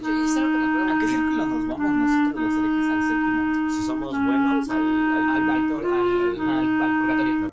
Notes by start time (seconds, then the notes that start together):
0.00 D#4
1.75 D4
2.33 D#4
4.08 C#4
4.65 D#4
5.80 F4
6.35 D#4